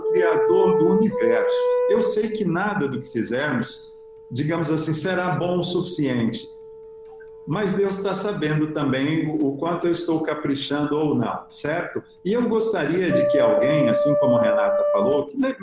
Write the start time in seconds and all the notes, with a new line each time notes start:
0.00 A4
1.10 B4
2.18 A4
13.09 D5